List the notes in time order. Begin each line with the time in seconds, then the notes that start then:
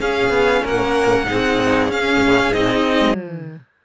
0.00 C#4 G#4 F5
0.29 B3
0.63 A#3 A#4 F#5
1.25 C4 D#4 G#4
1.88 C#4 F5
2.52 C4 D#4 D#5